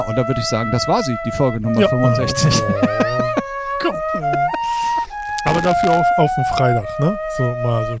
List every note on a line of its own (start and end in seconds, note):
0.00 1.59 E5
1.63 2.19 D#5
2.19 2.76 C#5
2.76 3.33 D#5
3.34 3.91 C#5
3.91 4.20 D#5
4.21 4.48 F5
4.48 5.05 A#5
5.10 5.67 G#5
5.67 6.23 F5
6.23 6.51 F#5
6.51 6.80 F5
6.81 7.96 D#5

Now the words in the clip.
und da würde ich sagen, das war sie, die Folge Nummer ja. 65. Oh, Gott, ey. Aber dafür auf, auf dem Freitag, ne? So mal so